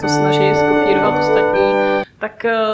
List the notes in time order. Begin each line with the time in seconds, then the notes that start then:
0.00 D3 D4 A4 F#5
0.53 D4
0.78 C#4
1.03 B3 B4
1.26 A3
1.53 G3 G5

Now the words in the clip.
to snaží skopírovat ostatní, tak eh,